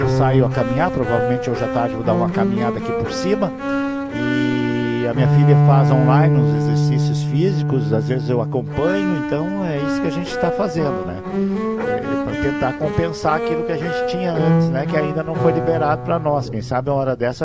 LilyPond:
\new Staff \with { instrumentName = "double bass" } { \time 4/4 \tempo 4 = 117 c4 c'4 b4 c'4 | f8 g8 a8 ais8 c'4 cis'4 | d'2 d2~ | d1~ |
d4 d'2 cis'4 | b4 fis4 g8 a8 b8 cis'8 | d'4 gis4 ais4 b4 | e4 fis4 b,2 | }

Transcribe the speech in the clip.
eu saio a caminhar, provavelmente hoje à tarde vou dar uma caminhada aqui por cima. E a minha filha faz online uns exercícios físicos, às vezes eu acompanho, então é isso que a gente está fazendo, né? É, para tentar compensar aquilo que a gente tinha antes, né? Que ainda não foi liberado para nós. Quem sabe uma hora dessa